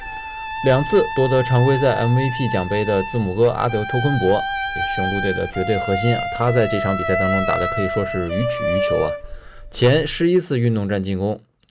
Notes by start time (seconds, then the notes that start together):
0.00 A5
3.67 G5
5.53 F5
6.45 E5
8.28 D5